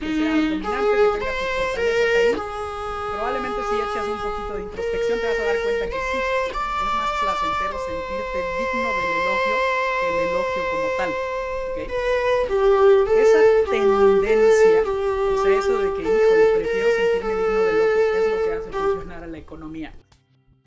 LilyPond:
\new Staff \with { instrumentName = "viola" } { \time 4/4 \tempo 4 = 101 dis'4 gis'4 c''4 ais'4 | gis'1 | ais'2 c''4 d''4~ | d''4 c''2.~ |
c''1 | b'4 g'4 a'4 g'4 | a'4 g'2 a'4 | ais'4 a'2~ a'8 g'8 | }